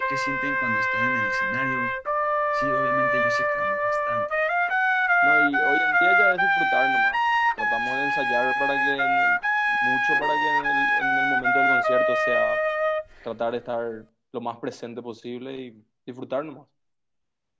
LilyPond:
\new Staff \with { instrumentName = "trumpet" } { \time 4/4 \tempo 4 = 147 c''1~ | c''4 d''2.~ | d''2~ d''8 dis''8 f''8 fis''8~ | fis''8 f''4 fis''4 f''4 g''8~ |
g''4. ais''4 gis''4.~ | gis''2 f''4 gis''4~ | gis''4 ais''4 gis''4 fis''4 | f''4 dis''2. | }